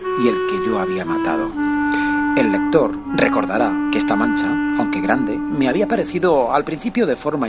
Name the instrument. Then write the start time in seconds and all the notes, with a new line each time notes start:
clarinet
0.00 F#4
1.02 E4
1.51 D4
3.02 C#4
3.52 D4